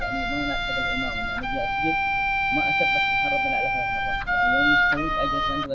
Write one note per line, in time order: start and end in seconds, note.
0.00 1.41 F5
1.42 4.24 G5
4.26 4.96 F5
4.96 5.66 D#5